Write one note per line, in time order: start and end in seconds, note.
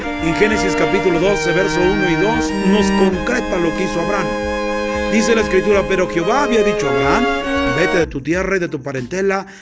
0.00 1.25 A#3
0.00 1.27 D4
0.00 3.09 A#4
0.00 1.24 F5
1.24 2.50 D#3
1.24 6.22 D#4
1.24 2.48 G5
2.48 3.12 G3
2.48 3.09 A#5
3.11 6.82 G#3
3.11 6.78 C5
3.11 6.19 G#5
6.19 7.43 G#4
6.19 6.81 D#5
6.78 7.44 C#4
6.78 8.01 C#5
6.78 7.43 F5
7.43 8.04 A#3
7.43 7.73 C#4
7.43 8.04 F#5
7.76 8.04 D#4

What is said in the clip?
en Génesis capítulo 12, verso 1 y 2 nos concreta lo que hizo Abraham. Dice la escritura, pero Jehová había dicho a Abraham, vete de tu tierra y de tu parentela